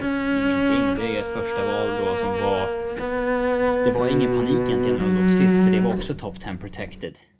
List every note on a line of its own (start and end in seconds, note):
0.00 0.96 C#4
0.96 2.96 A#3
2.99 3.99 B3
3.99 4.98 B2
4.98 5.98 F#3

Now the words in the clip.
ingenting. Det är ett första val då som var. Det var ingen panik egentligen när de låg sist, för det var också top 10 protected.